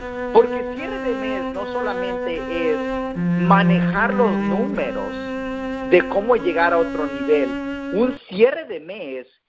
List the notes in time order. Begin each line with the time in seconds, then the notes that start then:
0.00 B3
0.77 C4
1.55 B3
2.36 C4
3.15 F3
3.94 G3
4.79 C4
6.37 C#4